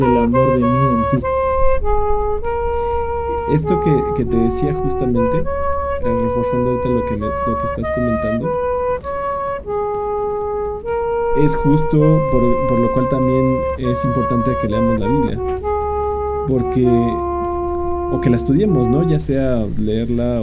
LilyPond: \new Staff \with { instrumentName = "saxophone" } { \time 4/4 \tempo 4 = 100 ais'8 c''8 cis''4 c''4 gis'4 | ais'2 gis'4 fis'4~ | fis'8 b'8 cis''4 b'2 | cis''4 dis''4 b'4 cis''4 |
gis'2 ais'2 | c''2. cis''4~ | cis''8 c''8 ais'8 fis'8 gis'4. fis'8 | f'2. fis'4 | }